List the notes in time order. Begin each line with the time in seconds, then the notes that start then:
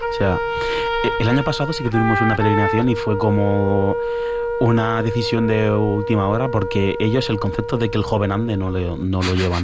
0.00 A#4
1.92 G4
2.38 A4
2.84 A#4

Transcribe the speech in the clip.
O sea, e- el año pasado sí que tuvimos una peregrinación y fue como una decisión de última hora porque ellos el concepto de que el joven ande no, le- no lo llevan.